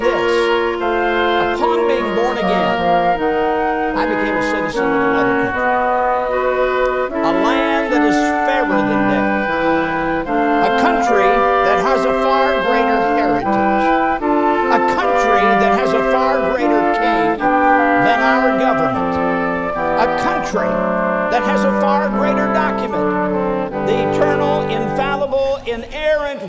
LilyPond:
<<
  \new Staff \with { instrumentName = "flute" } { \time 4/4 \tempo 4 = 76 cis''4 f''4 cis''4 dis''8 f''8 | fis''4 b'4 cis''4 dis''4~ | dis''4 e''4 fis''4 g''4~ | g''4 f''2 e''4 |
f''4 g''4 a''4 f''4 | e''4 f''4 g''8 f''8 e''4 | d''2 c''4 b'4 | a'2 g'2 | }
  \new Staff \with { instrumentName = "oboe" } { \time 4/4 ais'4 c''4 ais'2~ | ais'4 gis'4 fis'2 | b'4 a'2 b'4~ | b'4 c''4 d''4 c''4~ |
c''4 b'4 a'4 d''4 | c''8 b'8 a'4 g'2 | a'4 g'4 d'2 | e'4 d'8 c'8 b2 | }
  \new Staff \with { instrumentName = "clarinet" } { \time 4/4 f'2. ais4 | dis'2 cis'4 b4 | fis'4 e'4 d'2 | e'4 d'8 c'8 g'2 |
c'8 d'8 e'4 f'4 g'4~ | g'4 f'8 e'8 d'4 c'4~ | c'4 b4 a4 g4~ | g4 fis4 d2 | }
  \new Staff \with { instrumentName = "bassoon" } { \time 4/4 ais4 a4 ais8 gis8 fis8 f8 | dis4 gis4 ais4 b4~ | b4 cis'4 d'4 g4 | e4 a4 b4 c'4 |
a4 g8 e'8 d'8 c'8 b8 g8 | c'4 d'8 a8 b4 c'4 | f4 e4 fis4 g4 | c4 d4 g,2 | }
>>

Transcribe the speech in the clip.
this upon being born again, I became a citizen of another country, a land that is fairer than day, a country that has a far greater heritage a country that has a far greater king than our government, a country that has a far greater document, the eternal, infallible, inerrant